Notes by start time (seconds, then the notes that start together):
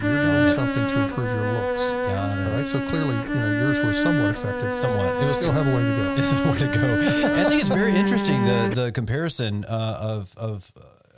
0.01 D4
0.56 C#4
1.10 B3
2.17 C#4
3.26 D4
4.34 B3
5.47 C#4
6.57 D4
7.62 G3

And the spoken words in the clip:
You're doing it. something to improve your looks. Got it. All right. So clearly, you know, yours was somewhat effective. Somewhat. It was still have a way to go. This is where to go. And I think it's very interesting the the comparison uh, of of uh,